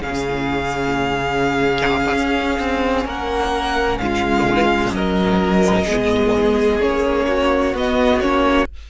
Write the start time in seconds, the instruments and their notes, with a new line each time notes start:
0.00 cello C#3, viola C#4, violin G#4 F5
2.11 cello C#4
2.58 cello C4
3.05 cello A#3, violin A#4 F#5
3.97 cello G#3, violin F4 F5
4.90 cello F#3, violin A#4 D#5
5.85 cello G#3, viola B3, violin G#4
6.80 cello A#3, viola C#4, violin C#5
7.27 violin F#4
7.74 cello B3, viola B3, violin D#5
8.20 cello A#3, viola C#4, violin C#5